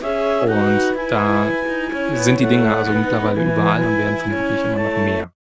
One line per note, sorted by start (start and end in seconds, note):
0.00 0.47 C#4
0.00 0.48 G#4
0.00 0.48 C#5
0.00 0.47 E5
0.47 0.94 D#4
0.47 0.96 F#4
0.47 1.91 B4
0.47 0.95 F#5
0.94 1.66 E4
0.94 2.86 E4
0.94 2.38 G#5
1.67 1.91 D#4
1.91 2.15 C#4
1.91 2.86 C#5
2.15 2.38 B3
2.38 2.86 A3
2.38 3.35 F#5
2.86 3.35 B3
2.86 3.33 D#4
2.86 4.29 B4
3.33 3.83 E3
3.33 5.24 E4
3.33 4.76 G#5
3.84 4.31 E4
4.29 4.76 C#4
4.29 5.24 C#5
4.76 5.24 A3
4.76 5.23 A5